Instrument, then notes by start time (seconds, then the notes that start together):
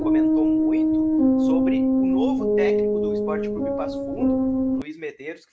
tuba
0.00 D#4
1.18 C4
2.38 G#3
3.58 C#4
4.19 C4